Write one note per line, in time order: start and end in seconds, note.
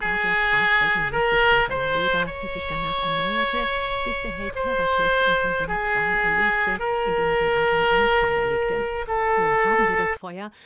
0.01 1.12 G#4
1.12 1.68 A#4
1.69 2.26 C5
2.26 4.53 C#5
4.55 5.68 C5
5.68 6.79 G#4
6.79 9.05 A#4
9.07 10.17 A4